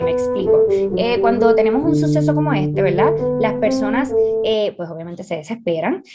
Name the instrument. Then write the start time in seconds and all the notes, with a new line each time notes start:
tuba
0.00 B3
0.45 A3
0.67 G3
0.92 F#3
1.15 G3
1.36 A3
1.83 D3
2.74 G3
2.95 A3
3.18 B3
3.64 C4
4.09 A3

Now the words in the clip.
Me explico. cuando tenemos un suceso como este, ¿verdad? Las personas, pues obviamente se desesperan.